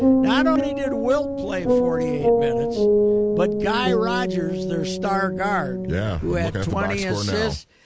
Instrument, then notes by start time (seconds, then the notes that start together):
tuba
0.00 C4
0.54 C#4
1.65 B3
2.22 A#3
2.75 G#3
3.83 F#3